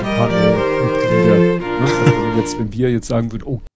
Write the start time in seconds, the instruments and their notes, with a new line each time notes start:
0.00 cello G3, viola G4, violin A#4 D#5
0.28 cello F3, violin D5
0.55 cello D#3, violin C5
1.07 cello F3, viola F4, violin A4
1.58 cello A#2, viola D4, violin F4 A#4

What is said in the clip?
ein paar mehr Mitglieder Ne? Also wenn man jetzt, wenn wir jetzt sagen würden, oh,